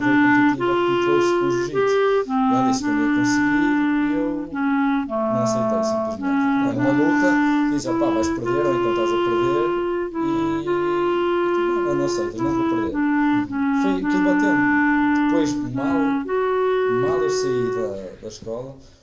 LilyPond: \new Staff \with { instrumentName = "clarinet" } { \time 4/4 \tempo 4 = 107 d'4 f'2 g'4 | c'4 d'2. | cis'4 a2 cis'4 | d'2 e'4 f'4~ |
f'2 e'4 f'4~ | f'2 e'4 d'4 | cis'4 d'2. | cis'4 fis'2. | }